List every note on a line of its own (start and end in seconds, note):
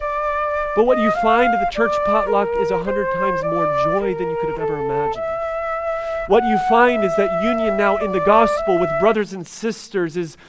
0.00 0.84 D5
0.86 1.14 D#5
1.14 1.71 F5
1.75 2.26 D5
2.26 2.83 A#4
2.85 3.42 C5
3.42 3.99 D5
4.01 4.58 A#4
4.58 5.14 A4
5.14 6.28 E5
6.29 6.86 F#5
6.86 8.00 E5
8.00 8.56 D5
8.56 9.14 E5